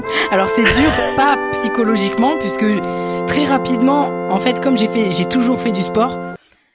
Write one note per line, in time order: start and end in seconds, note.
0.00 0.91 A3
0.00 0.93 E4
0.00 0.91 A4
0.00 0.93 C5
0.91 1.84 B3
0.91 1.81 D4
0.91 2.73 G4
0.91 1.84 D5
1.81 6.36 C4
1.81 2.75 C4
1.81 2.75 E5
2.73 6.36 F3
2.73 6.36 A4
2.73 6.36 F5